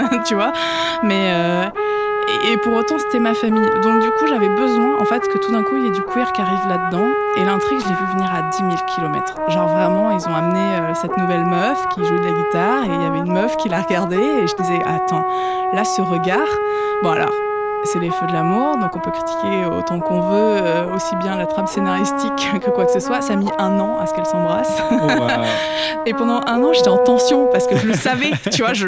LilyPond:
\new Staff \with { instrumentName = "trombone" } { \time 4/4 \tempo 4 = 69 e'2 gis'2 | a'4 gis'4 g'4 fis'4 | gis'4 fis'4.~ fis'16 dis'4 e'16~ | e'8. fis'4 gis'4 cis'8 dis'8 e'16~ |
e'16 gis'8 fis'2 gis'4~ gis'16~ | gis'8. fis'4 e'4~ e'16 dis'4 | e'8 dis'8 cis'4 b8 cis'8 dis'4~ | dis'2 cis'8 b4. | }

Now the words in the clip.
tu vois. Mais euh, et, pour autant, c'était ma famille. Donc du coup, j'avais besoin, en fait, que tout d'un coup, il y ait du queer qui arrive là-dedans. Et l'intrigue, je l'ai vu venir à 10 000 kilomètres. Genre vraiment, ils ont amené euh, cette nouvelle meuf qui jouait de la guitare et il y avait une meuf qui la regardait et je disais, attends, là, ce regard. Bon alors c'est les feux de l'amour, donc on peut critiquer autant qu'on veut, euh, aussi bien la trame scénaristique que quoi que ce soit. Ça a mis un an à ce qu'elles s'embrassent. Oh, wow. Et pendant un an, j'étais en tension parce que je le savais, tu vois, je